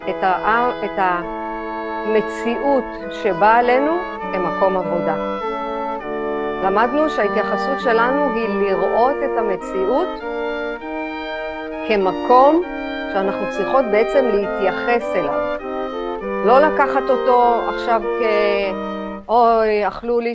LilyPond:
<<
  \new Staff \with { instrumentName = "oboe" } { \time 4/4 \tempo 4 = 100 b'2 cis''2~ | cis''4 b'4 cis''4 d''4 | e''2 d''2~ | d''1 |
dis''4 f''4 g''4. gis''8 | ais''4 g''4 gis''4 g''4 | f''4 g''8 f''8 dis''4 d''4 | dis''4 f''4 d''4 dis''4 | }
  \new Staff \with { instrumentName = "flute" } { \time 4/4 gis'2 a'2~ | a'4 b'4 a'2 | b'4 a'4 fis'2 | g'4 a'4 ais'2~ |
ais'8 a'8 ais'2.~ | ais'2 c''8 d''8 dis''4~ | dis''8 c''8 d''4 g'8 a'8 b'4 | c''2 ais'2 | }
  \new Staff \with { instrumentName = "horn" } { \time 4/4 e'1~ | e'2. d'4~ | d'4 cis'4 a2 | ais4 d'4 g'4 f'4 |
dis'4 d'4 dis'2 | f'4 dis'4. f'8 g'4 | c'4 d'4 dis'8 f'8 g'4~ | g'4 f'2 dis'4 | }
  \new Staff \with { instrumentName = "bassoon" } { \time 4/4 e2 a2~ | a4 gis4 a8 gis8 fis4 | g4 a4 d2 | g4 fis4 g8 a8 ais4 |
c'4 ais4 dis'2 | d'4 cis'4 c'4. ais8 | a4 b4 c'4 g4 | c'8 ais8 a4 ais4 g4 | }
>>